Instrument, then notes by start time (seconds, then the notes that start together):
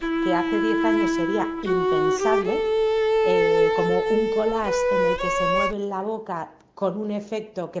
violin
0.01 E4
1.64 F#4
2.19 G4
2.44 A4
4.65 B4
5.18 C#5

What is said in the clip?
que hace 10 años sería impensable, eh, como un collage en el que se mueve la boca con un efecto que